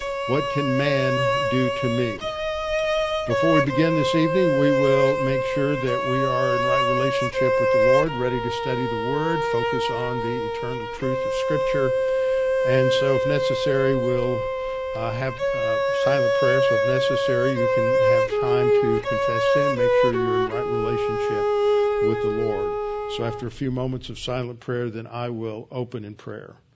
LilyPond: \new Staff \with { instrumentName = "violin" } { \time 4/4 \tempo 4 = 82 cis''2. dis''4~ | dis''8 cis''8 c''2. | cis''2 c''4 ais'4~ | ais'2. c''4~ |
c''1~ | c''4 cis''2. | c''4 gis'4 cis''4 b'8 fis'8 | gis'1 | }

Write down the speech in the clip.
What can man do to me? Before we begin this evening, we will make sure that we are in right relationship with the Lord, ready to study the Word, focus on the eternal truth of Scripture. And so, if necessary, we'll uh, have uh, silent prayer, so if necessary, you can have time to confess sin, make sure you're in right relationship with the Lord. So after a few moments of silent prayer, then I will open in prayer.